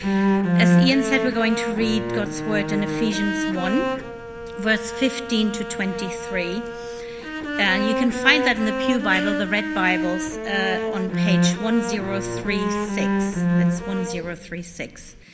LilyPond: \new Staff \with { instrumentName = "cello" } { \time 4/4 \tempo 4 = 135 g4 f4 a4 ais4 | ais,4 dis2 dis'4 | c'4 ais2.~ | ais1~ |
ais16 dis'8 d'8 c'4 b4 c'8.~ | c'16 d'4 dis'2 a8.~ | a4 f4 ais4 ais,4 | gis4 g4 f4 ais4 | }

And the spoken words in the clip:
As Ian said, we're going to read God's word in Ephesians 1, verse 15 to 23. And you can find that in the Pew Bible, the Red Bibles, uh, on page 1036. That's 1036.